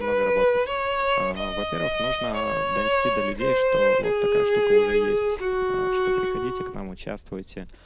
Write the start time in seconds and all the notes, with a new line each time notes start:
0.00 B4
0.66 C#5
1.35 D#5
2.33 C#5
3.39 C5
4.02 G#4
5.40 F#4